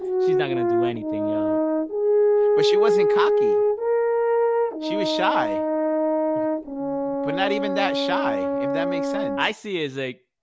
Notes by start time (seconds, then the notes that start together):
0.00 F#4
0.45 F4
0.94 D#4
1.89 G#4
3.77 A#4
4.71 D#4
6.65 C#4